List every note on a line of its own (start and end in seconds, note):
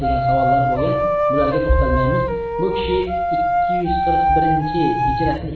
0.00 0.76 F5
0.76 1.51 D5
1.51 2.27 C5
2.27 3.04 A#4
3.06 3.83 F5
3.84 4.58 G5
4.58 5.35 G#5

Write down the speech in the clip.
degan savollar bo'lgan. Bularga to'xtalmaymiz. Bu kishi ikki yuz qirq birinchi hijratni